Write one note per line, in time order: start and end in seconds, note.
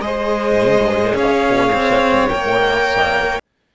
0.00 1.13 G#3
0.00 2.28 G#4
0.00 1.15 C5
0.00 1.14 D#5
1.14 1.71 C#4
1.14 3.40 C#5
1.14 2.28 F5
1.72 2.29 C4
2.28 3.40 A#3
2.28 3.40 A#4
2.28 3.40 G5